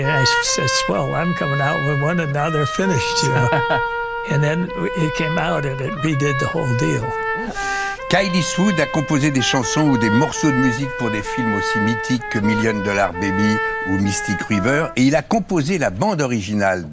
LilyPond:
\new Staff \with { instrumentName = "oboe" } { \time 4/4 \tempo 4 = 128 ais'4 c''4 cis''2~ | cis''4 dis''4 ais'2~ | ais'2 b'2~ | b'8 cis''16 dis''16 cis''4 b'4 a'4 |
g'4 c''2. | g'8 a'8 ais'4 a'4 b'4 | a'2 gis'8 ais'8 b'4 | a'2 gis'4 e'4 | }